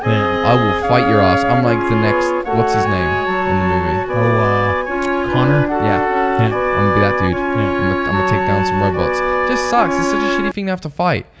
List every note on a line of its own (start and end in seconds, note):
0.00 0.82 C4
0.00 1.63 G#4
0.00 0.82 D#5
0.00 0.81 G#5
0.81 2.01 C#4
0.81 1.63 C#5
0.81 1.62 F5
1.62 2.44 F4
1.62 2.44 G#4
1.62 2.43 C#5
2.01 2.41 B3
2.44 2.85 A3
2.44 4.87 F#4
2.44 4.06 C#5
2.44 2.84 F#5
2.84 3.26 G#3
2.84 3.25 G#5
3.25 4.06 F#3
3.25 4.06 A5
4.06 4.87 B3
4.06 4.85 D5
4.06 5.67 G#5
4.85 5.28 C#4
4.85 5.69 F4
4.85 5.25 C#5
5.27 6.08 D4
5.27 5.67 B4
5.67 7.30 F#4
5.67 6.50 A4
5.67 6.48 F#5
6.08 6.49 C#4
6.49 7.30 B3
6.49 7.30 D5
6.49 8.11 G#5
7.30 8.10 C#4
7.30 8.11 F4
7.30 8.92 C#5
8.10 8.91 F#3
8.10 9.73 F#4
8.10 8.92 A5
8.92 9.75 B3
8.92 9.73 D5
8.92 10.52 G#5
9.73 10.52 C#4
9.73 10.52 F4
9.73 10.52 C#5